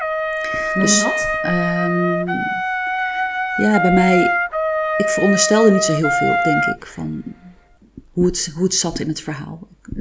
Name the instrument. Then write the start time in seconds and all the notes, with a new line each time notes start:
trumpet
0.00 D#5
2.27 F#5
3.73 F5
4.52 D#5
6.02 F5